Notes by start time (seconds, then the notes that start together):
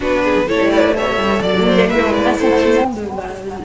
0.00 B3 D4 F#4 B4
0.23 G#4
0.46 A3 E4 A4 C#5
0.70 B4 D5
0.96 A4 C#5 E5
1.17 G3
1.42 F#3 D5
1.66 C5
1.87 G#3 B4 E5
1.94 E4
2.12 D5
2.38 A3 A4 C5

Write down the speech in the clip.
Euh, où il y a eu un vrai sentiment de bah,